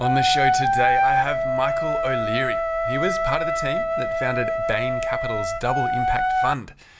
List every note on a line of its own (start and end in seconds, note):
0.00 0.62 F#5
0.62 1.25 G5
1.25 5.62 E5
5.62 6.54 F#5